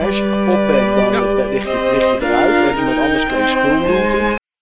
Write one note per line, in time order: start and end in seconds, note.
0.00 1.64 G3
0.00 2.21 G4
0.00 1.65 B4
0.00 1.64 D5
1.64 2.19 C4
1.64 2.20 C5
1.64 2.20 D#5
2.19 2.74 D4
2.19 2.72 F4
2.19 3.29 A#4
2.19 2.75 F5
2.72 4.37 D#4
2.72 3.28 D#4
2.72 3.87 G5
3.28 3.83 C4
3.28 4.38 C5
3.87 4.38 G#3
3.87 4.38 G#5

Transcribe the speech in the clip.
Hè. Als je kapot bent, dan Ja. eh, lig, je, lig je eruit. En iemand anders kan je spul looten.